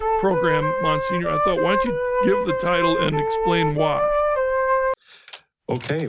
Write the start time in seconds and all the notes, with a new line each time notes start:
0.00 A4
0.31 B4
0.60 C5
1.23 D5
1.55 C5
1.84 B4
2.47 C5
3.11 A4
3.76 D5
4.35 C5